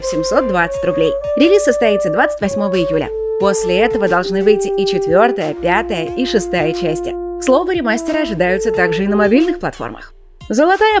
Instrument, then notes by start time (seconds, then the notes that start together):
horn
0.00 C5
0.61 C#5
1.21 D5
2.42 C#5
3.03 A4
4.20 G4
5.43 F4
7.80 E4
8.45 A4
9.03 G4
9.31 F4